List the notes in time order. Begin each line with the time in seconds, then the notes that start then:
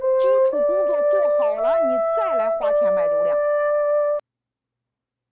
0.00 C5
0.52 D5
1.57 E5
2.62 D5